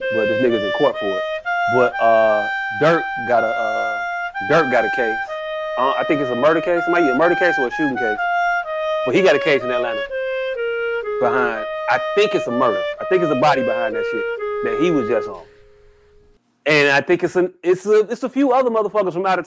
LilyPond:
\new Staff \with { instrumentName = "clarinet" } { \time 4/4 \tempo 4 = 125 c''4 d''4 dis''4 f''4 | g''2. f''4~ | f''4 g''2 dis''4~ | dis''2 f''4 g''4 |
gis''8 fis''8 f''4 dis''4 cis''4 | dis''8 cis''8 c''4 ais'4 gis'4 | dis''2 d''4 dis''4 | c''4 ais'4 gis'2 | }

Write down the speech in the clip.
but this nigga's in court for it. But uh, Durk got a, uh, Durk got a case. Uh, I think it's a murder case. It might be a murder case or a shooting case, but he got a case in Atlanta behind. I think it's a murder. I think it's a body behind that shit that he was just on. And I think it's an, it's a, it's a few other motherfuckers from out of